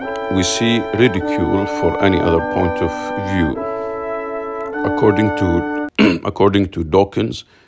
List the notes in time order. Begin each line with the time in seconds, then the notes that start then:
0.00 C#4 E4 A4 G5
1.19 D4 F#5
2.35 B3 B4 G5
3.52 C#4 E4 A4 E5
4.72 D4 F#5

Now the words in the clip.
we see ridicule for any other point of view. According to, according to Dawkins,